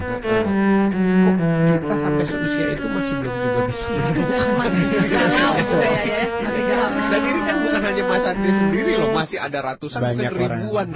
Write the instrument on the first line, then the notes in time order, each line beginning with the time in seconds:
cello
0.00 B3
0.22 A3
0.45 G3
0.93 F#3
1.38 E3
1.81 D3
2.30 D4
2.78 C#4
3.25 B3
3.69 A#3
4.16 B3
4.64 C#4
5.08 D4
5.55 B3
5.98 A#3
6.46 B3
6.89 C#4
7.38 D4
7.84 B3
8.35 G3
8.74 A3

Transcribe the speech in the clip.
Uh, uh, kok kita sampai seusia itu masih belum juga bisa menemukan galau gitu ya, ya masih galau dan ini kan bukan hanya Mas Andri sendiri loh masih ada ratusan Banyak ribuan orang.